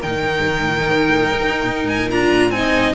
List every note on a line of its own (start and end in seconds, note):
0.00 1.29 D#3
0.00 2.11 D#4
0.00 2.52 A#4
0.00 1.87 G5
1.29 2.11 D#4
1.87 2.08 G#5
2.10 2.50 D4
2.10 2.53 F4
2.10 2.50 A#5
2.50 2.92 C4
2.50 2.94 D#4
2.50 2.94 D#5
2.50 2.92 G#5